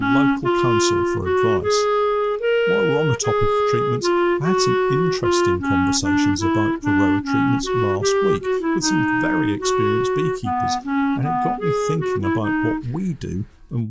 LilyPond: \new Staff \with { instrumentName = "clarinet" } { \time 4/4 \tempo 4 = 150 cis'4 f'2 fis'4 | gis'2 ais'2 | gis'2 f'4 fis'4~ | fis'4 f'4 cis'4 d'4 |
e'4 d'4 cis'4 fis'4 | g'4 fis'8 e'8 dis'2 | fis'2 b4 cis'4 | b4 gis'4 fis'8 e'8 dis'4 | }